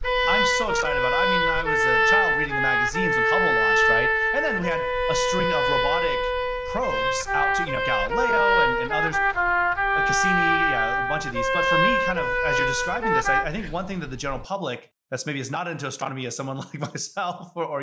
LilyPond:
\new Staff \with { instrumentName = "oboe" } { \time 4/4 \tempo 4 = 143 b'4. ais'8 b'2 | a'2 gis'4 a'4~ | a'2. b'4~ | b'1~ |
b'16 c''4 g'4 c''4 ais'8.~ | ais'4~ ais'16 gis'8 g'8 f'4 g'8.~ | g'2. c''4~ | c''4 b'2 a'8 g'8 | }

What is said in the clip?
I'm so excited about it. I mean, I was a child reading the magazines when Hubble launched, right? And then we had a string of robotic probes out to, you know, Galileo and, and others, uh, Cassini, yeah, a bunch of these. But for me, kind of as you're describing this, I, I think one thing that the general public that's maybe is not into astronomy as someone like myself or, or